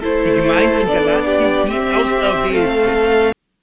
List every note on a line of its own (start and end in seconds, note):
0.00 0.84 A3
0.00 0.85 E4
0.00 1.25 A4
0.00 0.86 C5
0.84 1.67 B3
0.84 1.68 D4
0.84 1.69 D5
1.25 2.50 G4
1.67 2.51 C4
1.67 3.32 C4
1.67 2.52 E5
2.51 3.32 A3
2.51 3.32 A4
2.51 3.32 F5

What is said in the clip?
Die Gemeinden in Galatien, die auserwählt sind.